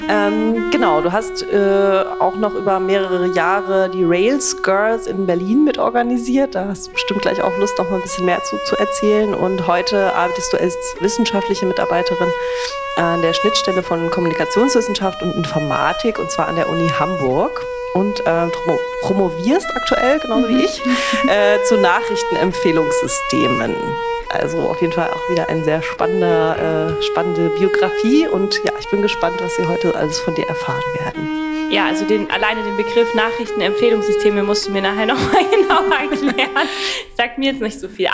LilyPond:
\new Staff \with { instrumentName = "violin" } { \time 4/4 \tempo 4 = 52 dis'8 f'8 fis'2.~ | fis'2 b'4 cis''4 | b'4. ais'8 b'4 cis''4 | b'4 dis''4 cis''4 b'4~ |
b'4 e''8 dis''8 cis''8 b'8 ais'8 b'8 | cis''8 ais'8 b'4. a'8 gis'4~ | gis'4 ais'4 b'4 dis'4 | ais'4 gis'4 g'2 | }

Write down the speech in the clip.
Ähm, genau, du hast äh, auch noch über mehrere Jahre die Rails Girls in Berlin mitorganisiert. Da hast du bestimmt gleich auch Lust, noch mal ein bisschen mehr zu, zu erzählen. Und heute arbeitest du als wissenschaftliche Mitarbeiterin an der Schnittstelle von Kommunikationswissenschaft und Informatik und zwar an der Uni Hamburg und äh, promovierst aktuell, genauso wie mhm. ich, äh, zu Nachrichtenempfehlungssystemen. Also auf jeden Fall auch wieder eine sehr spannende, äh, spannende Biografie und ja, ich bin gespannt, was wir heute alles von dir erfahren werden. Ja, also den, alleine den Begriff Nachrichtenempfehlungssysteme musst du mir nachher nochmal genau erklären. Sagt mir jetzt nicht so viel.